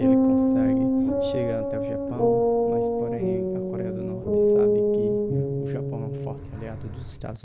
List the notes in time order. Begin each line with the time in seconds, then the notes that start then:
0.00 C4
1.06 C#4
2.18 A#3
3.19 F#3
4.25 G#3
5.29 C#3